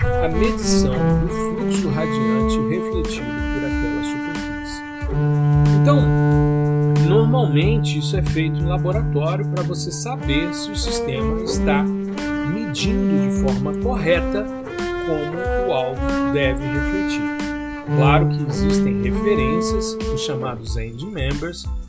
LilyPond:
\new Staff \with { instrumentName = "double bass" } { \time 4/4 \tempo 4 = 94 b8 a8 g8 e8 a8 g8 a4~ | a4 d'2. | d1~ | d1 |
d'4 ais8 a8 g4 d'4 | g2 c'4 f'4 | b4 cis'4 d'2 | d4 g4 a2 | }